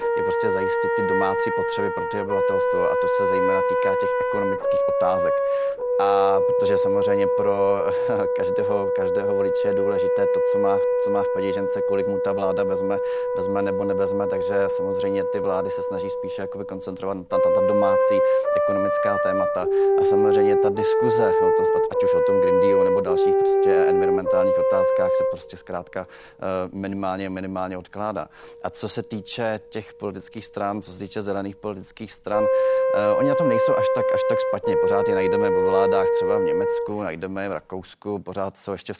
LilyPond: \new Staff \with { instrumentName = "horn" } { \time 4/4 \tempo 4 = 52 ais'2 b'2 | cis''4 b'2.~ | b'1~ | b'2. c''4 |
d''4 g'4 a'4 b'4 | g'4 c''4 ais'2~ | ais'1 | c''2 ais'2 | }